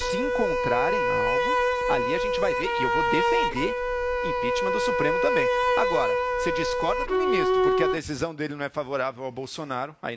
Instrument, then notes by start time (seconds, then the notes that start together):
violin
0.00 B4
2.63 A#4
3.55 B4
7.08 F#4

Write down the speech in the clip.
Se encontrarem algo, ali a gente vai ver, e eu vou defender impeachment do Supremo também. Agora, você discorda do ministro porque a decisão dele não é favorável ao Bolsonaro, aí